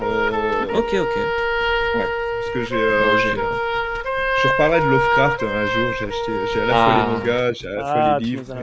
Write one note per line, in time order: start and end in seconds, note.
0.00 0.31 A#4
0.31 0.65 A4
0.67 2.70 A#4
2.70 3.36 C5
3.36 4.04 A#4
4.04 4.71 C5
4.72 5.38 A#4
5.38 6.06 C5
6.09 7.41 A#4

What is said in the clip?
Euh, ok, ok. Ouais, parce que j'ai. Euh, je reparlerai de Lovecraft un jour. J'ai acheté, j'ai à la fois les ah. mangas, j'ai à la fois ah, les livres.